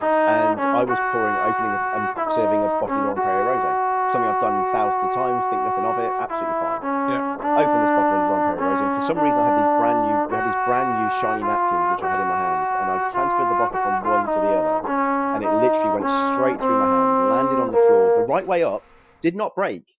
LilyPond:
\new Staff \with { instrumentName = "trombone" } { \time 4/4 \tempo 4 = 105 dis'4 cis'8 fis'2~ fis'16 e'16 | dis'4 cis'8 fis'2~ fis'8~ | fis'2. e'4 | cis'4 d'2 cis'4 |
d'2 fis'2 | f'4 fis'2 f'4 | fis'8 f'8 dis'4 cis'4 dis'4 | cis'4 c'2 ais4 | }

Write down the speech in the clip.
and I was pouring, opening, and um, serving a bottle of Laurent Perrier rosé. Something I've done thousands of times, think nothing of it, absolutely fine. Yeah opened this bottle of Laurent Perrier Rose, and for some reason I had these brand new, we had these brand new shiny napkins which I had in my hand, and I transferred the bottle from one to the other, and it literally went straight through my hand, landed on the floor the right way up, did not break.